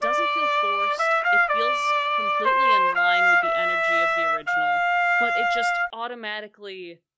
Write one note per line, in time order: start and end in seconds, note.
0.01 0.98 D5
0.98 1.23 E5
1.23 1.48 F5
1.48 2.44 D5
2.44 2.94 C5
2.95 3.42 F5
3.42 4.41 E5
4.46 5.90 F5